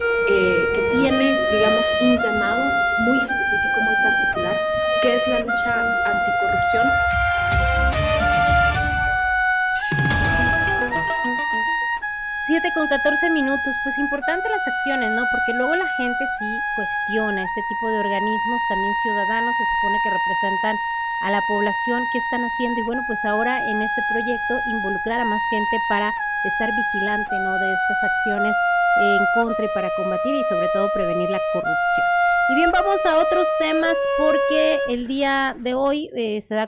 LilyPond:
\new Staff \with { instrumentName = "clarinet" } { \time 4/4 \tempo 4 = 55 ais'4 dis''4 f''4 g''4 | dis''4 f''2~ f''16 dis''16 f''8 | fis''4 gis''4 ais''4 gis''4~ | gis''4 fis''2 gis''4 |
ais''1~ | ais''4 gis''2 ais''4 | gis''4 fis''4 f''4 dis''4~ | dis''4 f''4 dis''4 cis''4 | }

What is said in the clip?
eh, que tiene, digamos, un llamado muy específico, muy particular, que es la lucha anticorrupción. 7 con 14 minutos, pues importante las acciones, ¿no? Porque luego la gente sí cuestiona este tipo de organismos, también ciudadanos, se supone que representan a la población, ¿qué están haciendo? Y bueno, pues ahora en este proyecto involucrar a más gente para estar vigilante, ¿no? De estas acciones en contra y para combatir y sobre todo prevenir la corrupción. Y bien, vamos a otros temas porque el día de hoy eh, se da a